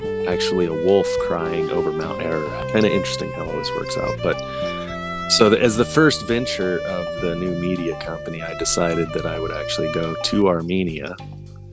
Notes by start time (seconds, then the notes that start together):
0.00 A4
0.70 B4
1.38 G4
2.08 C5
3.47 B4
3.82 C5
4.18 D5
4.87 E5
5.59 D5
8.38 E5
9.08 D5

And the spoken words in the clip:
actually a wolf crying over Mount Ararat. Kind of interesting how all this works out. But so the, as the first venture of the new media company, I decided that I would actually go to Armenia.